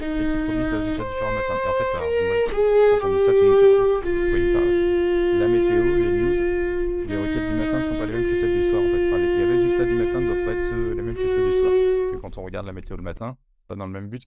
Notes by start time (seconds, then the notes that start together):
0.00 D#4
0.99 C5
1.99 A#4
2.51 G#4
3.00 G4
4.04 F4
7.08 D#4
8.13 F4
11.15 F#4